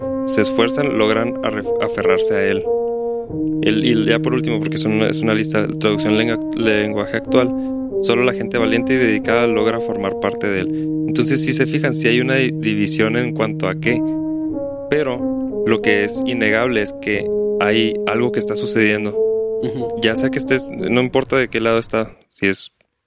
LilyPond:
\new Staff \with { instrumentName = "tuba" } { \time 4/4 \tempo 4 = 91 c'2~ c'8 ais8 a4 | ais4 dis2.~ | dis4 dis'4 cis'4 c'4 | g4 c'4 ais2 |
dis1~ | dis4 dis'4 cis'4 c'8 gis8 | ais8 c'8 cis'4 gis2~ | gis4 a4 ais8 c'8 cis'8 fis8 | }